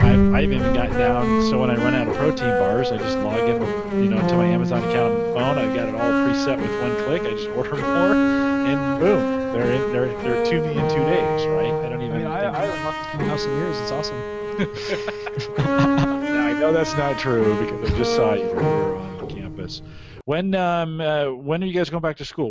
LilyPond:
\new Staff \with { instrumentName = "double bass" } { \time 4/4 \tempo 4 = 100 g4 c'8 b8 a4 d'8 c'8 | b4 c'8 ais8 gis8 g8 f4 | ais4 c'4 cis'4 gis4~ | gis4 cis'2 c'4 |
gis4 ais4 dis2~ | dis4 dis'4 gis2~ | gis2 cis'4 d'4 | dis'4 gis4 ais4 dis4 | }